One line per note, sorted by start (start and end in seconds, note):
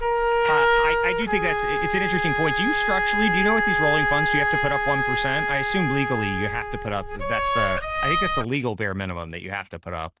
0.00 1.25 A#4
1.26 7.19 G#4
7.19 7.81 C#5
7.81 8.43 D#5